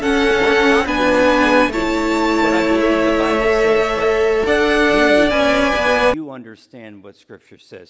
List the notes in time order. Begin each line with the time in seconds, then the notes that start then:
0.00 C#4 A4 F#5
0.85 B3 D4 B4 G#5
1.67 A3 E4 C#5 A5
2.80 E5
3.39 A4
4.46 D4 D5 F#5
5.30 C#4 B4 G#5
5.75 B3